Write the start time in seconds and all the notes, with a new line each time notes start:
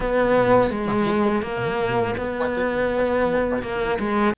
0.00 B3
0.70 G#3
1.42 A#3
2.17 B3
3.62 A#3
3.99 G#3